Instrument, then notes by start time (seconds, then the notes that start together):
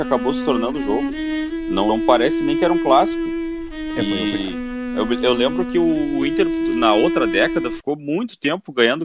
viola
0.00 B3
0.75 C#4
1.12 D#4
1.49 E4
3.70 D#4
4.50 B3
5.95 E4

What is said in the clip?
acabou se tornando o jogo. Não, não parece nem que era um clássico. É, e eu, eu lembro que o, o Inter, na outra década, ficou muito tempo ganhando o